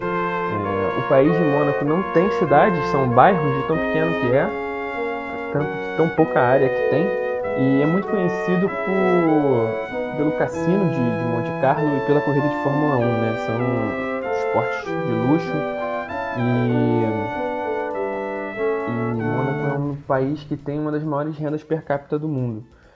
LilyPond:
<<
  \new Staff \with { instrumentName = "trumpet" } { \time 4/4 \tempo 4 = 97 c''4 cis''4 dis''4 cis''4 | c''4 cis''4 dis''4 f''4~ | f''4 fis''4 dis''2 | e''4 dis''4 e''4 fis''4~ |
fis''4 gis''2 a''4~ | a''4 g''4 e''4 f''4 | g''2 a''8 g''8 fis''4~ | fis''4 e''2 fis''4 | }
  \new Staff \with { instrumentName = "horn" } { \time 4/4 a'4 ais'4 c''4 ais'4 | a'4 ais'4 gis'2 | ais'2 fis'2 | gis'4 a'4 gis'4 cis''4 |
b'2. cis''4 | d''2 c''2 | b'4 d''4 f''8 e''16 a'4~ a'16 | b'2 a'2 | }
  \new Staff \with { instrumentName = "trombone" } { \time 4/4 f'2 fis'4 f'4~ | f'2 dis'4 cis'4~ | cis'2 b2~ | b4 fis'4 e'2 |
dis'4 e'2. | f'4 g'2 a'4 | g'4. f'8 e'4 d'4~ | d'2 cis'4 a4 | }
  \new Staff \with { instrumentName = "tuba" } { \time 4/4 f4 ais4 a4 ais4 | f4 ais4 c'4 cis'4 | ais4 fis4 b4 a4 | gis4 fis4 cis'8 b8 a4 |
b4 e2 a4 | d'8 c'8 b4 c'4 a4 | e4 b4 cis'4 d'8 cis'8 | b8 a8 g4 a4 d4 | }
>>